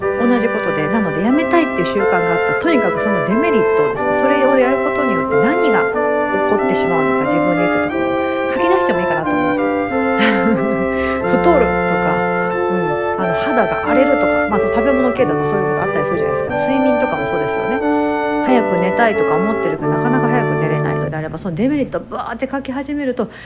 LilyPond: <<
  \new Staff \with { instrumentName = "trumpet" } { \time 4/4 \tempo 4 = 91 d''2 e''4 f''4 | e''8 d''8 c''4 d''4 e''4 | f''4 d''4 e''4 f''4 | g''4 a''4 g''8 f''4. |
e''4 f''2 a''4 | g''4 f''4 e''4 d''4~ | d''4 g''2 fis''4 | e''2 d''2 | }
  \new Staff \with { instrumentName = "horn" } { \time 4/4 b'2 c''2 | b'4 a'4 g'2 | a'4. g'4. d''4 | c''2 b'4 c''4~ |
c''2.~ c''8 d''8 | e''4 d''4 cis''4 a'4 | b'8 c''8 d''4 a'2 | b'4 a'8 g'8 fis'2 | }
  \new Staff \with { instrumentName = "trombone" } { \time 4/4 g'2. a'4 | e'2 d'4 c'4~ | c'4 d'4. c'4 gis'8 | g'4 f'8 e'8 f'8 g'8 a'4 |
g'4 a'2.~ | a'2 g'4 fis'4 | g'4 d'4 e'4 d'4~ | d'4 cis'4 a2 | }
  \new Staff \with { instrumentName = "tuba" } { \time 4/4 g2 c'4 a4 | gis4 a4 b4 c'4 | a4 b4 c'4 d'4 | e'4 f'4 d'4 c'4~ |
c'4 f2 f'4 | cis'4 d'4 a4 d4 | g8 a8 b4 cis'4 d'4 | g4 a4 d2 | }
>>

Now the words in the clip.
同じことでなのでやめたいっていう習慣があった。とにかくそのデメリットをですねそれをやることによって何が起こってしまうのか自分にってところを書き出してもいいかなと思うんですよ。太るとかうん、あの肌が荒れるとか、まあ、食べ物系だとそういうことあったりするじゃないですか。睡眠とかもそうですよね。早く寝たいとか思ってるけどなかなか早く寝れないのであればそのデメリットをバーって書き始めると